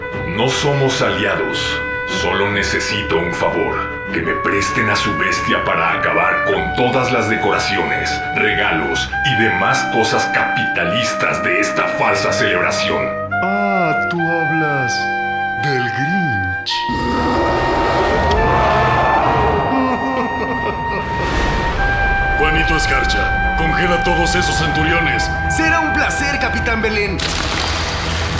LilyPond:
\new Staff \with { instrumentName = "trumpet" } { \time 4/4 \tempo 4 = 71 b'1~ | b'4 cis''2 d''8. fis''16~ | fis''2~ fis''8. g''4~ g''16~ | g''8. dis''2. f''16~ |
f''8. g''2. ais''16~ | ais''4.~ ais''16 a''4 ais''4~ ais''16~ | ais''4.~ ais''16 g''2~ g''16~ | g''1 | }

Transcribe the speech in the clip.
No somos aliados. Solo necesito un favor. Que me presten a su bestia para acabar con todas las decoraciones, regalos y demás cosas capitalistas de esta falsa celebración. Ah, tú hablas del Grinch. Juanito Escarcha, congela todos esos centuriones. Será un placer, Capitán Belén.